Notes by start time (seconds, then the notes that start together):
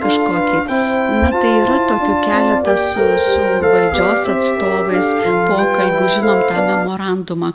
0.00 D4 F4 A4 F5
0.32 B4
0.67 C4 E4 C5 G5
1.31 F4 A5
1.65 E4
1.99 D4 D5
2.31 C4
2.62 A#3 G4 G5
2.95 A3 A#4 C5
3.26 G3
3.60 A3 A4 F5
3.91 B3 G4 D5
4.25 C4 C5 E5
4.56 C#4 A#4
4.89 D4 A4 F5
5.23 F3 F4
5.54 G3 B4 G5
5.90 E4
6.20 A3 C5 F5
6.53 B3 D4 D5